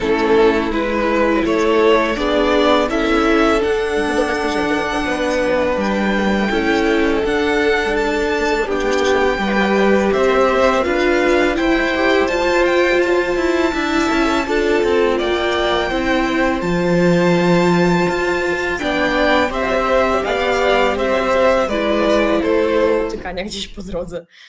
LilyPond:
<<
  \new Staff \with { instrumentName = "violin" } { \time 4/4 \tempo 4 = 83 a'4 b'4 cis''4 d''4 | e''4 fis''2. | g''2 fis''4 a''4 | g''2 e''4 f''4 |
g''4 a''8 g''8 a''2~ | a''4 g''2 a''4~ | a''2 g''4 e''4 | f''4 e''4 d''4 c''4 | }
  \new Staff \with { instrumentName = "violin" } { \time 4/4 e'2 a'4 gis'4 | a'2. b'4~ | b'4 a'2. | g'4 b'4 c''4 b'4 |
c''2. e''4 | a'4 d''4 c''2~ | c''2 d''4 c''4 | d''4 c''4 b'4 a'4 | }
  \new Staff \with { instrumentName = "viola" } { \time 4/4 cis'4 e'2 d'4 | e'4 d'2.~ | d'4 e'4 d'2~ | d'4 g'2 f'4 |
e'8 g'8 f'2 e'4 | f'2 e'4 f'4~ | f'2 d'4 g'4~ | g'2 e'2 | }
  \new Staff \with { instrumentName = "cello" } { \time 4/4 a4 gis4 a4 b4 | cis'4 d'2 b4 | g4 cis'4 d'2 | b4 g4 c'4 d'4 |
e'4 f'4. e'8 d'8 cis'8 | d'8 c'8 ais4 c'4 f4~ | f4 f'4 b4 c'4 | b4 c'4 gis4 a4 | }
>>